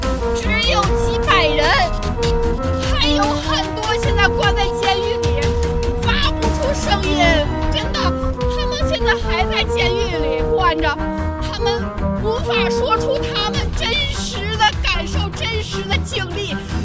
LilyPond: \new Staff \with { instrumentName = "bassoon" } { \time 4/4 \tempo 4 = 140 c'8 ais8 gis8 f8 ais4 dis4 | gis4 ais4 c'4 d'4 | dis'4 ais2.~ | ais2~ ais8 dis'4.~ |
dis'8 d'4 dis'4 c'4 b8~ | b8 c'8 ais8 a4 ais4 dis8~ | dis4. dis'4. ais8 gis8 | g8 gis8 ais4 dis2 | }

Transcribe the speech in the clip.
只有几百人，还有很多现在关在监狱里，发不出声音。真的，他们现在还在监狱里关着，他们无法说出他们真实的感受、真实的经历，